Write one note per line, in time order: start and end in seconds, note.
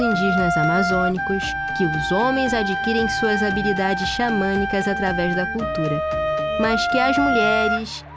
0.00 1.11 F5
1.16 5.59 G5
5.59 6.68 D#5
6.68 7.79 F5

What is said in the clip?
indígenas amazônicos, que os homens adquirem suas habilidades xamânicas através da cultura, mas que as mulheres,